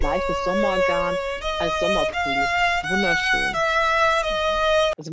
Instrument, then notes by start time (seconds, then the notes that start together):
violin
0.02 C#5
1.41 D#5
2.13 F5
2.83 F#5
3.53 E5
4.23 D#5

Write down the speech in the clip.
leichtes Sommergarn als Sommerpulli. Wunderschön. Mhm. Also